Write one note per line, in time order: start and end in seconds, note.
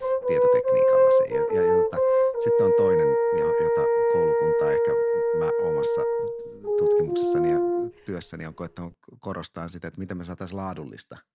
0.00 0.21 C5
0.22 0.63 B4
0.63 1.28 C5
1.30 1.49 A#4
1.49 1.91 A4
1.93 2.34 C5
2.34 6.63 A#4
6.64 7.07 G#4
7.07 7.92 F4